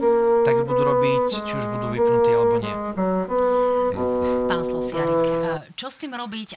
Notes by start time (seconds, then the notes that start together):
0.00 A#3
0.66 B3
1.30 G#3
1.96 A#3
2.60 G#3
2.96 F#3
3.27 B3
3.94 B2
4.91 E3